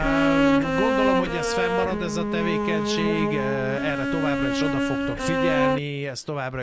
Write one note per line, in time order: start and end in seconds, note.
0.02 0.62 C#4
0.62 1.24 C4
1.26 1.88 A#3
1.89 3.76 G#3
3.76 5.16 C#4
5.18 5.78 C4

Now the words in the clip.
Gondolom, hogy ez fennmarad, ez a tevékenység, erre továbbra is oda fogtok figyelni, ez továbbra